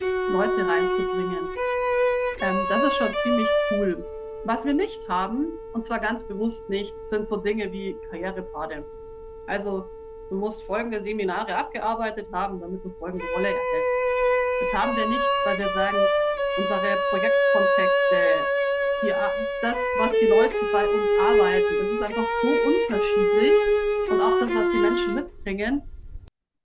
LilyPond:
\new Staff \with { instrumentName = "violin" } { \time 4/4 \tempo 4 = 76 fis'2 b'4 cis''4 | d''4 a'2.~ | a'1~ | a'1~ |
a'8. b'2 cis''4 d''16~ | d''8. cis''2.~ cis''16~ | cis''4 b'8 a'8 gis'2 | ais'4 gis'4. fis'8 f'4 | }